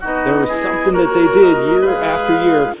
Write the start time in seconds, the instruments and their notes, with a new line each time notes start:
0.00 bassoon B3, clarinet D#4, oboe F#4, flute D#5
0.48 clarinet E4, oboe G#4
0.90 bassoon A#3, clarinet F#4, oboe A#4, flute C#5
1.40 flute D#5
1.81 bassoon G#3, clarinet G#4, oboe B4, flute F5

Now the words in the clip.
There was something that they did year after year.